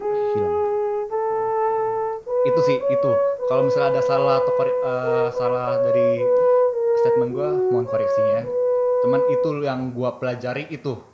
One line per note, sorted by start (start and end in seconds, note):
0.00 1.10 G#4
1.10 2.22 A4
2.26 2.80 B4
2.80 3.36 C#5
3.38 5.03 B4
5.03 5.31 A#4
5.33 5.61 B4
5.64 6.17 C#5
6.17 6.73 B4
6.73 7.29 A#4
7.30 7.85 F#4
7.85 8.41 C#5
8.43 9.55 B4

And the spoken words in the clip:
hilang Oke. itu sih itu kalau misalnya ada salah atau kore- eh, salah dari statement gua mohon koreksinya teman itu yang gua pelajari itu